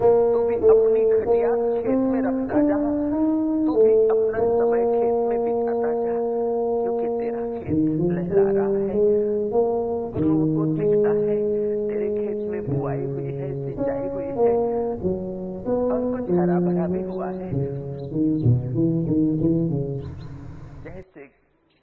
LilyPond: \new Staff \with { instrumentName = "tuba" } { \time 4/4 \tempo 4 = 96 ais4 a4 ais4 c'4 | d'4 dis'4 a4 ais4~ | ais1~ | ais16 dis8 f8 g4 gis4 ais8.~ |
ais16 dis4 gis2~ gis8.~ | gis16 cis4.~ cis16 cis'4 ais4 | fis4 b4 f4 fis4 | cis4 dis8 b,8 e8 dis8 e8 cis8 | }